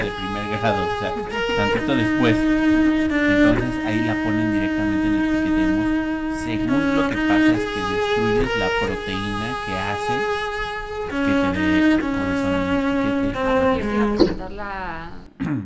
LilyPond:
\new Staff \with { instrumentName = "cello" } { \time 4/4 \tempo 4 = 135 gis'2. ais'4 | dis'2. d'4 | dis'1~ | dis'2. cis'4 |
dis'4 gis'2 ais'4 | gis'1~ | gis'4 cis'4 dis'4 cis'4~ | cis'2 c'4 gis4 | }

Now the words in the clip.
de primer grado, o sea, tantito después. Entonces ahí la ponen directamente en el piquete de mosco. Según lo que pasa es que destruyes la proteína que hace que te dé comezón en el piquete. Y Ah, porque yo te iba a preguntar la...